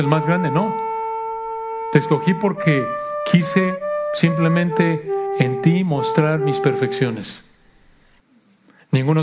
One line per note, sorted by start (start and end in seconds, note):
0.00 2.54 A4
2.54 3.37 D5
3.37 3.78 C#5
3.78 4.20 D5
4.21 4.64 C#5
4.64 5.02 A4
5.02 5.87 G4
5.92 6.33 A4
6.33 7.18 G4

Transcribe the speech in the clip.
el más grande. No. Te escogí porque quise simplemente en ti mostrar mis perfecciones. Ninguna